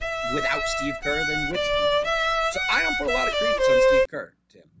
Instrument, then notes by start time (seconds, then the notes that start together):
violin
0.00 E5
1.01 F#5
1.54 D5
2.04 E5
2.53 F#5
3.07 E5
3.32 D5
3.57 C5